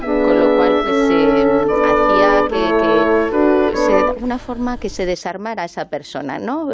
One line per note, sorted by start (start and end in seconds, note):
0.00 0.82 B3
0.00 0.85 D4
0.00 0.85 G#4
0.00 1.66 E5
0.85 1.67 C#4
0.85 2.08 A4
1.67 2.48 B3
1.67 2.51 D4
1.67 2.50 D5
2.09 2.48 G#4
2.48 3.30 A3
2.48 3.30 E4
2.48 4.12 A4
2.48 3.31 C#5
3.30 3.72 D4
3.30 3.72 F#4
3.30 3.72 B4
3.72 4.14 B3
3.72 4.13 D4
3.72 3.91 C#5
3.91 4.11 D5